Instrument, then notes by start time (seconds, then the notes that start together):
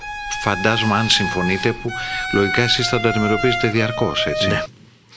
violin
0.00 G#5
1.87 F#5
2.79 F5
3.75 D#5